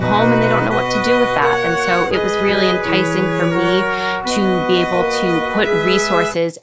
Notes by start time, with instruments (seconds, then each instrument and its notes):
0.00 tuba B2, trombone D#4, trumpet F#4, violin B4
0.69 tuba B3, trombone F#4, trumpet B4, violin D#5
1.38 tuba A#3, trumpet C#5, violin F#5
2.10 tuba G#3, trombone G#4, trumpet B4, violin D#5
2.48 tuba F#3
2.81 tuba E3, violin C#5
3.50 tuba F#3, trombone F#4, trumpet A#4
4.24 tuba B3, trumpet B4, violin D#5
4.94 tuba A#3
5.62 tuba G#3, trombone G#4, violin E5